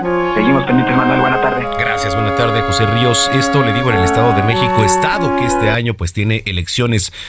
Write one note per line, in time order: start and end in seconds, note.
0.00 0.32 F3
0.00 0.64 F4
0.00 0.66 C#5
0.00 0.64 G#5
0.36 0.67 F#3
0.64 1.94 G#3
0.64 1.28 D#4
0.64 1.60 C5
0.64 1.60 F#5
1.29 3.84 G#4
1.60 5.43 C#5
1.60 3.86 F5
1.94 3.22 C#3
3.22 3.85 C#4
3.85 4.18 A3
3.85 4.47 C#4
3.85 4.50 F#5
4.19 4.51 G#3
4.47 5.11 F#3
4.47 5.11 F#4
4.47 5.12 A5
5.11 5.74 C#4
5.11 5.74 F4
5.11 5.74 G#5
5.47 5.74 B4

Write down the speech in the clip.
Seguimos pendientes, Manuel. Buena tarde. Gracias, buena tarde, José Ríos. Esto le digo en el Estado de México, estado que este año pues tiene elecciones